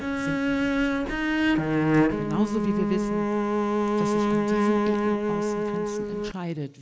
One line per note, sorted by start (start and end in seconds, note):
0.00 1.05 C#4
1.09 1.57 D#4
1.57 2.10 D#3
2.10 6.31 G#3